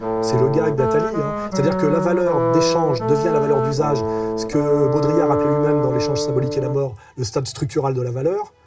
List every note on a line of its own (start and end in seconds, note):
0.00 0.75 A2
0.77 1.11 A3
1.11 1.49 G#3
1.50 2.24 F#3
2.24 2.98 E3
2.98 3.73 A3
3.76 4.50 A2
4.50 6.75 D3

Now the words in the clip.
c'est le gag d'Atali. Hein. C'est-à-dire que la valeur d'échange devient la valeur d'usage, ce que Baudrillard appelait lui-même dans l'échange symbolique et la mort le stade structural de la valeur.